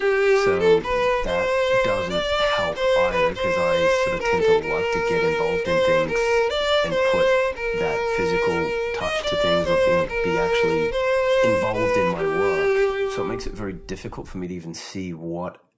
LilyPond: \new Staff \with { instrumentName = "violin" } { \time 4/4 \tempo 4 = 143 g'4. a'8 b'4 c''4~ | c''4 d''4. c''4 b'8 | c''2 ais'8 a'8 ais'4~ | ais'4. c''4 ais'4 d''8~ |
d''8 c''4. ais'2~ | ais'4. dis''8 d''4 c''4 | ais'2 c''2 | b'4 g'2. | }